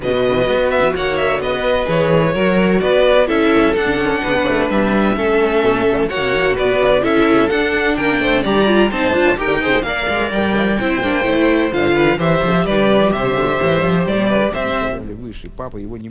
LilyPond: <<
  \new Staff \with { instrumentName = "violin" } { \time 4/4 \tempo 4 = 128 dis''4. e''8 fis''8 e''8 dis''4 | cis''2 d''4 e''4 | fis''2 e''2~ | e''4 fis''4 d''4 e''4 |
fis''4 g''4 ais''4 a''4 | g''4 f''4 g''2~ | g''4 f''4 e''4 d''4 | e''2 d''4 e''4 | }
  \new Staff \with { instrumentName = "violin" } { \time 4/4 b'2 cis''4 b'4~ | b'4 ais'4 b'4 a'4~ | a'4 b'2 a'4~ | a'4 cis''4 b'4 a'4~ |
a'4 ais'8 c''8 d''4 c''4 | ais'8 c''8 d''2 c''4~ | c''4. b'8 c''4 b'4 | c''2~ c''8 b'8 c''4 | }
  \new Staff \with { instrumentName = "viola" } { \time 4/4 fis'1 | gis'4 fis'2 e'4 | d'2. cis'4~ | cis'4 fis'2 e'4 |
d'2 g'8 f'8 dis'8 f'8 | g'8 gis'8 ais'2 e'8 d'8 | e'4 f'4 g'2~ | g'1 | }
  \new Staff \with { instrumentName = "cello" } { \time 4/4 b,4 b4 ais4 b4 | e4 fis4 b4 cis'4 | d'8 cis'8 b8 a8 g4 a4~ | a4 ais4 b4 cis'4 |
d'4 ais8 a8 g4 c'8 d'8 | dis'4 ais8 gis8 g4 c'8 ais8 | a4 d4 e8 f8 g4 | c8 d8 e8 f8 g4 c'4 | }
>>